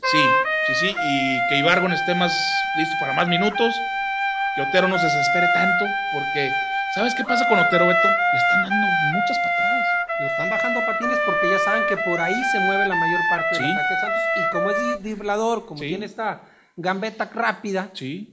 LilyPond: \new Staff \with { instrumentName = "trumpet" } { \time 4/4 \tempo 4 = 128 c''4 dis''4 f''2 | g''2. f''8 g''8~ | g''2~ g''8 f''4.~ | f''8 g''2. f''8~ |
f''8 e''4 f''4 g''4 f''8~ | f''4. e''2 d''8~ | d''4. e''8 fis''8 g''4 a''8~ | a''8 e''8 fis''4 e''4 d''4 | }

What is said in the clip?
Sí, sí, sí, y que Ibargon esté más listo para más minutos, que Otero no se desespere tanto, porque ¿sabes qué pasa con Otero, Beto? Le están dando muchas patadas. Lo están bajando a patines porque ya saben que por ahí se mueve la mayor parte del Sí. ataque de Santos. Y como es driblador, como Sí. tiene esta gambeta rápida, Sí.